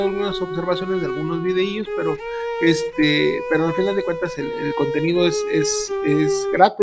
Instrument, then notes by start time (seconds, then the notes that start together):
violin
0.00 F#4
1.85 G#4
2.18 A#4
2.92 B4
4.37 A#4
5.15 G#4
5.87 G4